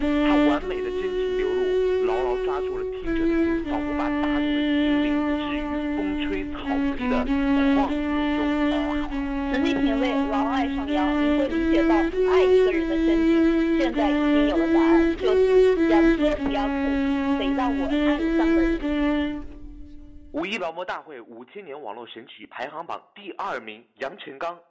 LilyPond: \new Staff \with { instrumentName = "viola" } { \time 4/4 \tempo 4 = 99 d'4 fis'2.~ | fis'4 e'4 d'2~ | d'2. cis'8 b8 | cis'4 d'2 cis'4~ |
cis'2 d'4 e'4 | fis'4 e'2 d'4 | e'4 fis'4 e'8. d'16 cis'4~ | cis'4. d'8 e'4 d'4 | }